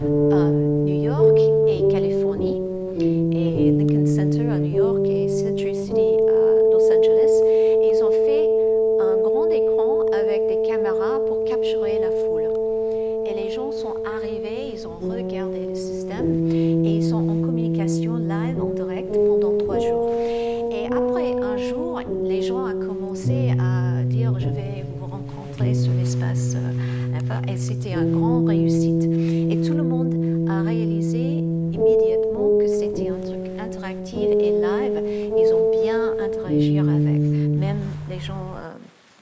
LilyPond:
\new Staff \with { instrumentName = "tuba" } { \time 4/4 \tempo 4 = 51 d4 a8 g8 fis8 e8 d4 | g4 a2.~ | a1~ | a8. fis4 e2 fis16~ |
fis16 gis8 ais4 b4 fis4 b,16~ | b,8. cis4 b,2 e16~ | e2. a8 gis8 | fis4 gis4 a4 d4 | }